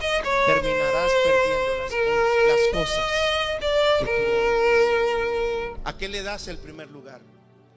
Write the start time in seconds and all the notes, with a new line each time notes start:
0.00 D#5
0.24 C#5
0.62 C5
1.90 A#4
2.73 D#5
3.61 D5
4.05 A#4